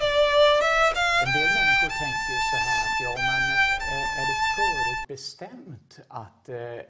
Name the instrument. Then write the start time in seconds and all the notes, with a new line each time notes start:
violin
0.00 D5
0.61 E5
0.95 F5
1.25 G5
1.89 A5
3.16 G5
3.80 A5